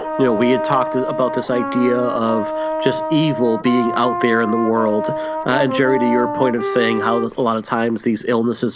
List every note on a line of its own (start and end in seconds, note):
0.00 1.46 D#4
1.49 2.22 C#4
2.22 3.64 D#4
3.64 4.73 F4
4.74 5.47 D#4
5.50 5.66 D4
5.66 5.82 C4
5.82 6.55 D4
6.56 7.29 G4